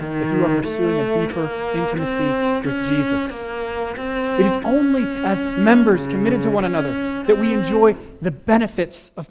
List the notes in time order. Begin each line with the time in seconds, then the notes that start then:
0.00 D#3
0.63 A3
1.31 A#3
1.97 C4
2.65 C#4
3.29 A#3
3.96 C4
4.63 C#4
5.92 C#3
6.61 C#4
7.25 C4